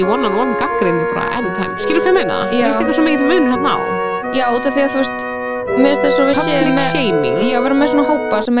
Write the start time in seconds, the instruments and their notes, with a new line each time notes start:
0.00 tuba C#4, trombone F4, horn G#4, trumpet C#5
0.68 tuba A#3, horn A#4
1.42 tuba F#3, trombone F#4
1.77 tuba G#3, horn B4
2.11 tuba A#3, horn C#5
2.81 tuba B3, trumpet D#5
3.19 horn B4
3.52 tuba F#3, horn A#4, trumpet C#5
4.21 tuba B3, horn B4, trumpet D#5
5.66 tuba G3, trombone B3, trumpet E5
6.01 tuba F#3
6.32 tuba E3, trombone E4, trumpet G5
7.03 tuba A3, horn C5, trumpet F#5
7.75 tuba B3, trombone D#4, horn B4
8.14 horn A4